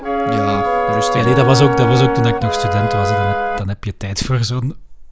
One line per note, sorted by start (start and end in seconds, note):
0.00 0.60 C#4
0.00 1.20 G#4
0.00 2.41 C#5
0.00 1.22 F5
0.62 1.22 B3
1.20 2.40 A#3
1.20 2.40 C#4
1.20 2.40 F#5
2.40 3.60 G#3
2.40 3.61 G#4
2.40 3.60 B4
2.40 3.60 F5